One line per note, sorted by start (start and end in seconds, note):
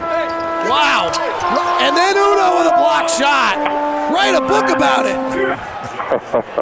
0.00 1.38 E4
1.40 2.10 F4
2.11 3.50 E4
3.53 4.19 D4
4.19 5.58 C4